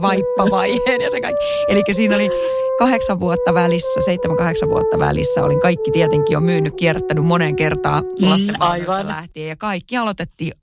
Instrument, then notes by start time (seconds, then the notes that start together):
horn
0.00 B4
1.27 D5
1.92 C5
3.21 B4
3.81 C5
4.15 B4
4.47 A4
5.14 B4
5.75 A4
6.38 G4
6.72 F#4